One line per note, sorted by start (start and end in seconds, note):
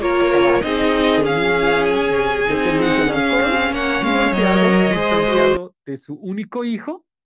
0.00 0.62 A#3
0.00 0.62 F4
0.00 0.63 A#4
0.00 0.61 C#5
0.61 1.22 C4
0.61 1.22 D#4
0.61 3.72 G#4
0.61 1.23 D#5
1.22 2.46 C#4
1.22 1.85 F5
1.85 2.78 G#5
2.48 3.08 C4
2.48 3.10 D#4
2.81 3.12 F#5
3.08 3.39 C#4
3.08 3.74 F5
3.14 4.37 C#4
3.41 3.71 C4
3.71 4.02 A#3
3.71 4.96 C#5
3.71 4.04 F#5
4.03 4.31 G#3
4.03 4.32 F5
4.31 4.91 F#3
4.31 4.93 A#4
4.31 5.56 D#5
4.91 5.53 G#3
4.91 5.24 G#4
4.91 5.57 C5
5.27 5.57 F#4